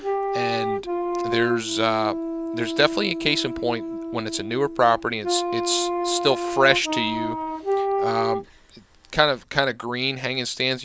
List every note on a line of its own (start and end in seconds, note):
0.00 0.80 G4
0.81 1.59 F4
1.59 5.19 E4
5.19 6.79 F4
6.81 7.61 D#4
7.62 8.42 G4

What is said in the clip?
and there's uh, there's definitely a case in point when it's a newer property. It's it's still fresh to you. Um, kind of kind of green hanging stands.